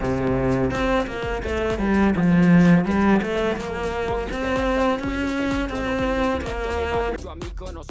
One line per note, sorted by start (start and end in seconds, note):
0.00 0.70 C3
0.70 1.06 C4
1.06 1.42 A#3
1.42 1.78 A3
1.78 2.14 G3
2.16 2.84 F3
2.84 3.20 G3
3.22 3.56 A3
3.56 4.27 A#3
4.31 4.99 C4
4.99 5.69 C#4
5.69 6.40 C4
6.41 7.12 A#3